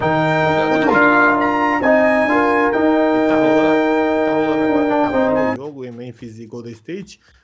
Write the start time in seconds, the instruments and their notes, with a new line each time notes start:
0.00 tuba D#3, trombone D#4, horn A#4, trumpet G5
0.46 tuba D#4
0.89 tuba D4, trombone F4, trumpet F5
1.39 trumpet A#5
1.80 tuba C4, trombone D#4, horn D#5, trumpet G#5
2.24 tuba D4, trombone F4
2.31 horn A#4
2.72 trombone D#4, tuba D#4, trumpet G5
4.67 tuba D4
4.87 trombone D4
5.10 tuba C4, trombone D#4, horn C5
5.34 trumpet G#5